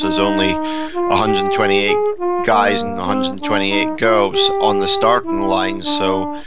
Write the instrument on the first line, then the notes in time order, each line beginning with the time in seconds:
saxophone
0.00 D#4
0.91 F4
1.22 G4
1.83 G#4
2.16 F4
2.47 A#3
3.04 C4
3.38 D4
3.67 D#4
3.99 F4
4.29 G4
5.20 E4
5.80 D4